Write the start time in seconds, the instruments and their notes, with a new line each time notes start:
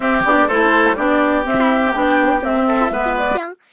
0.00 bassoon C4, clarinet C4, oboe G4, flute E5
0.24 bassoon B3, clarinet D4, flute D5
0.47 bassoon A3, clarinet E4, oboe A4, flute C5
0.95 bassoon B3, clarinet D4, oboe G4, flute D5
1.44 clarinet C4, bassoon C4, flute E5
1.92 bassoon B3, clarinet D4, flute G5
2.41 clarinet C4, bassoon C4, flute E5
2.67 oboe A4
2.90 bassoon G#3, clarinet B3, oboe B4
3.17 flute D5